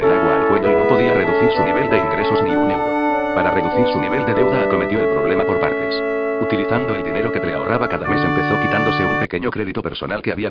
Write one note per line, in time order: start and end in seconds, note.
0.00 0.61 A3
0.00 0.61 C#4
0.00 1.22 E4
0.00 0.63 A4
0.61 1.23 G#3
0.61 1.23 B3
0.61 2.48 E5
1.22 1.53 A3
1.22 1.54 C#4
1.22 3.69 A4
1.53 1.84 B3
1.53 1.85 D4
1.87 2.17 C#4
1.87 2.16 E4
2.16 2.48 A3
2.16 2.46 C#4
2.46 4.93 D4
2.46 3.09 D4
2.46 4.33 F#5
3.09 3.70 C#4
3.72 4.33 B3
3.72 4.93 B4
4.33 4.95 G3
4.33 8.03 E5
4.93 8.04 A3
4.93 8.05 C#4
4.93 9.25 A4
8.03 9.25 D3
8.03 9.25 F#4
8.03 9.25 D5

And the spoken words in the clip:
el agua al cuello y no podía reducir su nivel de ingresos ni un euro. Para reducir su nivel de deuda acometió el problema por partes. Utilizando el dinero que preahorraba cada mes empezó quitándose un pequeño crédito personal que había